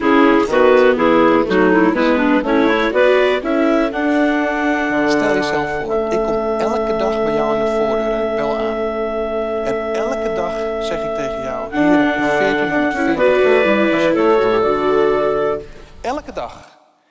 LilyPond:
<<
  \new Staff \with { instrumentName = "clarinet" } { \time 4/4 \tempo 4 = 123 gis'4 b'4 gis'4 fis'8 e'8 | b'4 cis''4 d''4 e''4 | fis''1 | e''1~ |
e''1~ | e''1 | fis''2. d''4~ | d''4 cis''4 d''2 | }
  \new Staff \with { instrumentName = "clarinet" } { \time 4/4 e'4 fis'4 e'4 dis'4 | e'8 d'8 cis'8 e'8 b'4 a'4~ | a'1~ | a'1~ |
a'1~ | a'1~ | a'2. b'4~ | b'4 a'2. | }
  \new Staff \with { instrumentName = "viola" } { \time 4/4 cis'4 b2 a4 | b4 e'4 fis'4 e'4 | d'1 | cis'1~ |
cis'1~ | cis'1 | d'2~ d'8 e'8 fis'4 | e'4. fis'16 g'16 fis'2 | }
  \new Staff \with { instrumentName = "bassoon" } { \time 4/4 cis4 dis4 e4 fis4 | gis4 a4 b4 cis'4 | d'2 d2 | a1~ |
a1~ | a1 | d'4 d4 d'8 cis'8 b8 a8 | g8 e8 a8 a,8 d2 | }
>>